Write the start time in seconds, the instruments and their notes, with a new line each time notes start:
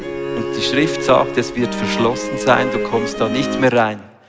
0.00 cello C#3, viola F4, violin G#4 C#5
1.56 cello G3, viola D#4, violin A#4 D#5
2.08 cello G#3, violin G#4 C5
2.89 viola C#4, violin C#5
3.11 cello G#2, viola C4, violin D#5
3.41 violin F#4